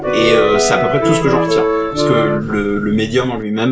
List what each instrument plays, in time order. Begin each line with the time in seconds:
0.00 tuba B3, clarinet F#4 B4, flute D5
0.24 tuba A3
0.50 tuba G#3, clarinet B3, flute E5
0.72 tuba F#3
0.98 tuba E3, clarinet E4 A4
1.21 clarinet G#4, flute D5
1.46 tuba A3, clarinet A4, flute C#5
1.91 tuba D3, clarinet F4, flute D5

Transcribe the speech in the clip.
et euh, c'est à peu près tout ce que j'en retire. Parce que le, le médium en lui-même